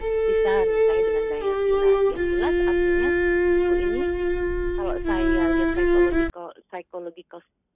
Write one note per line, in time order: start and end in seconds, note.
0.00 1.41 A4
1.41 2.13 G4
2.16 5.04 F4
5.04 5.76 E4
5.76 6.12 F4
6.12 6.30 E4